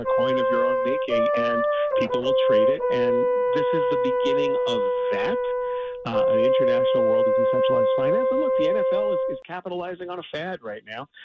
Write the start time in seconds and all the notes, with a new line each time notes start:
0.04 C5
1.09 D5
1.91 C5
2.08 B4
2.23 C5
2.79 B4
6.11 C5